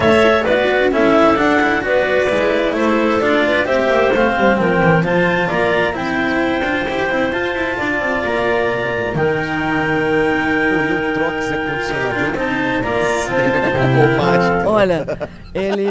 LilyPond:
<<
  \new Staff \with { instrumentName = "clarinet" } { \time 4/4 \tempo 4 = 131 e''4 d''4 e''4 fis''4 | d''2 c''4 d''4 | e''4 f''4 g''4 a''4 | ais''4 g''2. |
a''2 ais''2 | g''1~ | g''2. a''4 | ais''4 a''4 g''4 f''4 | }
  \new Staff \with { instrumentName = "clarinet" } { \time 4/4 cis''4 b'4 a'2 | b'2 a'4. b'8 | c''2 ais'4 c''4 | d''4 c''2.~ |
c''4 d''2. | ais'1~ | ais'2. c''4 | d''4 c''4. ais'8 a'4 | }
  \new Staff \with { instrumentName = "cello" } { \time 4/4 a'4 fis'4 e'4 d'8 e'8 | fis'4 e'2 f'4 | g'4 c'2 f'4~ | f'4 e'4. f'8 g'8 e'8 |
f'1 | dis'1~ | dis'4. f'8 g'8 f'8 dis'4 | f'2 e'4 c'4 | }
  \new Staff \with { instrumentName = "double bass" } { \time 4/4 a4 b4 cis'4 d'4 | b4 gis4 a4 d'4 | c'8 ais8 a8 g8 f8 e8 f4 | ais4 c'4. d'8 e'8 c'8 |
f'8 e'8 d'8 c'8 ais2 | dis1~ | dis2 dis'8 d'8 c'4 | ais4 c'4 c4 f4 | }
>>